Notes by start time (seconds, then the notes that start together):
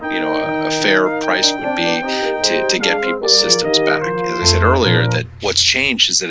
0.00 D#4 A#4 G5
0.43 D#3
0.79 D#4
1.04 F5
1.22 G5
1.41 D4
1.61 C4 D4 D5
1.83 B3
2.01 C4 D#4 G4
2.22 A#3
2.40 G#3 C5
2.59 G3
2.79 G#3 D4 G#4 F5
3.01 C4 C5
3.19 G3 A#3 A#4 D5
3.40 F3 G#4
3.61 D#3 G4 D#5
4.00 F3 F4 C5
4.38 F2 A3
4.61 D#4
4.81 A#2 F3 D4 A#4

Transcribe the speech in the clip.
you know a, a fair price would be to, to get people's systems back back. As I said earlier, that what's changed is that